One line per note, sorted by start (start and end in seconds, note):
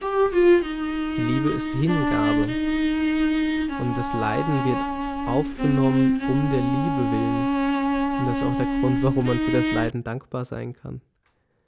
0.01 0.32 G4
0.33 0.62 F4
0.62 1.85 D#4
1.87 2.47 D4
2.47 3.68 D#4
3.68 5.54 C#4
5.58 6.19 C4
6.19 9.25 C#4
9.25 9.87 D#4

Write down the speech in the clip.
Die Liebe ist Hingabe. Und das Leiden wird aufgenommen um der Liebe willen. Und das ist auch der Grund, warum man für das Leiden dankbar sein kann.